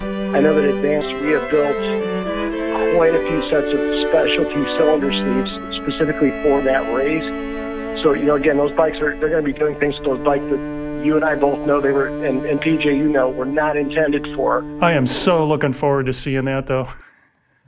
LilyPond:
<<
  \new Staff \with { instrumentName = "violin" } { \time 4/4 \tempo 4 = 120 d''2 e''2 | d''4 c''4 b'4 a'4~ | a'4 d''4 e''2~ | e''1~ |
e''2. fis''4~ | fis''1~ | fis''1~ | fis''1 | }
  \new Staff \with { instrumentName = "violin" } { \time 4/4 b'2 c''2~ | c''8 b'8 a'4 g'4 fis'4~ | fis'2 b'4 a'4~ | a'1~ |
a'1~ | a'1~ | a'1~ | a'1 | }
  \new Staff \with { instrumentName = "viola" } { \time 4/4 g'2. a'4~ | a'8 e'4. d'2~ | d'2. cis'4~ | cis'1~ |
cis'2. d'4~ | d'1~ | d'1~ | d'1 | }
  \new Staff \with { instrumentName = "cello" } { \time 4/4 g2 c'8 b8 a8 g8 | fis8 gis8 a4 b8 c'8 d'4~ | d'4 b4 g4 a4~ | a1~ |
a2. d4~ | d1~ | d1~ | d1 | }
>>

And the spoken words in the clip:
I know that Advanced we have built quite a few sets of specialty cylinder sleeves specifically for that race. So you know, again, those bikes are they're going to be doing things with those bikes that you and I both know they were, and, and PJ, you know, were not intended for. I am so looking forward to seeing that, though.